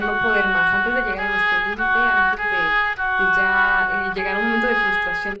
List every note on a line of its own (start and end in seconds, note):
0.00 1.17 F#4
1.17 1.76 G#4
1.77 2.37 F#4
2.37 2.96 G#4
2.96 4.15 F#4
4.16 5.35 G#4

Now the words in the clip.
no poder más, antes de llegar a nuestro límite, antes de de ya eh, llegar a un momento de frustración